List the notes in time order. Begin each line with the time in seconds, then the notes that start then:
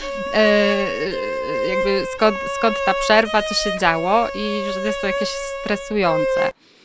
0.00 C#5
1.10 C5
2.18 C#5
3.24 D#5
3.81 C#5
6.02 C5